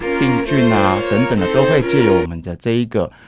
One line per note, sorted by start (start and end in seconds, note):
0.00 0.43 A#3
0.00 0.46 C#4
0.00 0.45 F4
0.00 0.45 A#4
0.43 0.89 A3
0.43 1.35 F4
0.43 0.90 C5
0.43 1.14 C5
0.89 1.35 A#3
0.89 1.36 C#5
1.15 1.37 A#4
1.35 1.80 C4
1.35 1.80 D#4
1.35 1.82 A4
1.35 1.80 C5
1.80 2.26 C#4
1.80 2.26 F4
1.80 2.26 A#4